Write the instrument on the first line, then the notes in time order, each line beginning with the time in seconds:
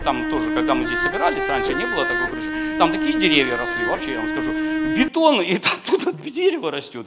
cello
0.02 D#4
0.84 F4
1.12 G4
1.72 F4
2.30 D#4
3.38 F4
3.97 D#4